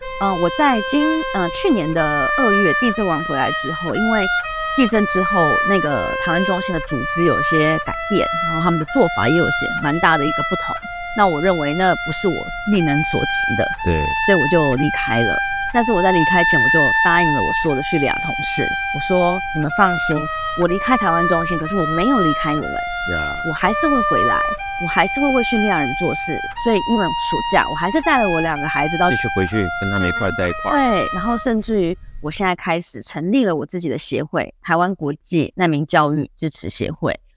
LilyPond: \new Staff \with { instrumentName = "oboe" } { \time 4/4 \tempo 4 = 61 c''2 d''4 dis''4 | f''8 dis''8 d''4 c''4 d''4 | e''4 f''4 e''4 f''4~ | f''4 g''4 a''4 g''4 |
a''2 g''2 | f''8 dis''8 d''4 dis''4 f''4 | d''4 g''2 ais''4~ | ais''8 gis''8 g''4 f''4 dis''4 | }